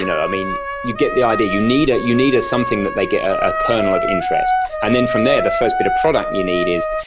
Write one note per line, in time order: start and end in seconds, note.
0.00 0.94 C#5
0.94 1.88 D#5
1.91 3.28 C#5
3.28 3.75 D#5
3.75 4.20 E5
4.20 4.67 F#5
4.69 5.38 D#5
5.38 5.61 E5
5.61 6.08 F#5
6.10 7.03 D#5